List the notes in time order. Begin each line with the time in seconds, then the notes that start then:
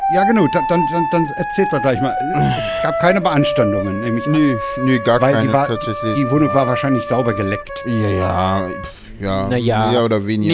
0.00 G5
0.31 A5
1.25 G#5
1.92 F#5
2.55 E5
3.20 D5
3.83 C#5
5.72 D5
7.67 C#5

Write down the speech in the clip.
Ja, genau, dann, dann, dann, erzählt wir gleich mal. Es gab keine Beanstandungen, nämlich. Nee, nee, gar weil keine die, war, tatsächlich. die Wohnung war wahrscheinlich sauber geleckt. ja, ja, pf, ja. Naja. Mehr oder weniger.